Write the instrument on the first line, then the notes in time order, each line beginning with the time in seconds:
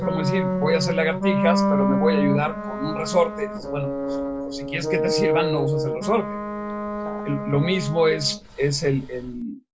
bassoon
0.00 F#3
1.20 G3
2.39 G#3
3.62 C#3
4.81 D#3
5.99 G#3